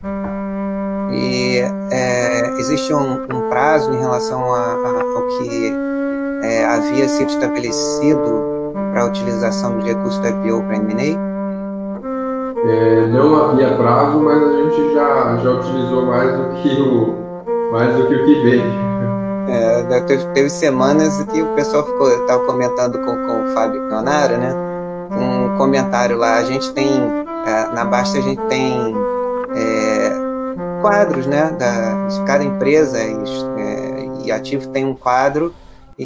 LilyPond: \new Staff \with { instrumentName = "bassoon" } { \time 4/4 \tempo 4 = 55 g2 c'4 a4 | b4 cis'4 d'4 d4 | g2. c'8 ais8 | a4 ais4 f2 |
ais4 g4 f4 g8 a8 | b4 c'4 f4 g4 | c'8 d'8 e'8 g8 a8 b8 c'4 | f4 g4 c2 | }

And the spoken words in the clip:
E é, existe um, um, prazo em relação a, a, ao que é, havia sido estabelecido para a utilização dos recursos da IPO para M&A? É, não havia prazo, mas a gente já, já utilizou mais do que o mais do que o que veio. É, né, teve, teve, semanas que o pessoal ficou, estava comentando com, com o Fábio Canara, né? Um comentário lá, a gente tem, é, na Basta a gente tem é, quadros, né? Da, de cada empresa e, é, e ativo tem um quadro e